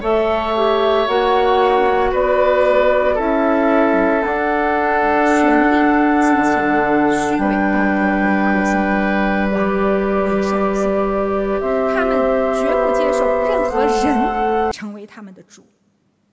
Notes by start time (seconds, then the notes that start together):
0.00 A3 A4 C#5 E5
0.56 G4
1.07 A#3 F#4 F#5
2.11 B3 B4 D5
3.15 C#4 E4 A4 E5
4.22 D4 F#5
6.36 D3
7.37 G3 B4 G5
9.50 G4 D5
11.60 C4 C5 E5
12.66 B3
13.69 A3 A4 F#5